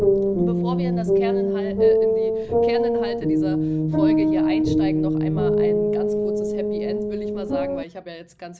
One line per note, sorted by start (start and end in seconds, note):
0.00 0.35 G3
0.35 1.06 F3
1.06 1.77 G3
1.77 2.48 A3
2.51 3.21 A#3
3.21 3.92 D#3
3.93 4.64 D#4
4.66 5.35 D#3
5.35 7.49 G#3
7.49 7.83 C#4